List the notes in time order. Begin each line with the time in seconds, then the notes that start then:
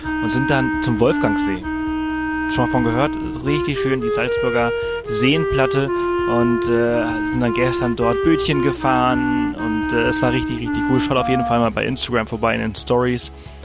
0.00 D#4
1.05 D4
1.60 D#4
3.43 F4
3.73 G4
3.98 G#4
4.24 A#4
5.04 G#4
5.31 G4
5.84 F4
6.88 D#4
7.43 F4
7.97 G4
8.49 F4
8.76 D#4
9.04 D4
9.54 D#4
10.61 D4
11.13 A#3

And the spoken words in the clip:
und sind dann zum Wolfgangsee. Schon mal von gehört, richtig schön, die Salzburger Seenplatte und äh, sind dann gestern dort Bötchen gefahren und äh, es war richtig, richtig cool. Schaut auf jeden Fall mal bei Instagram vorbei in den Stories.